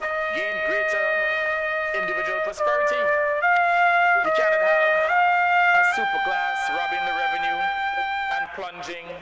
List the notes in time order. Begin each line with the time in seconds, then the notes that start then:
0.00 D#5
2.57 D5
3.41 F5
4.24 D#5
5.08 F5
5.92 G5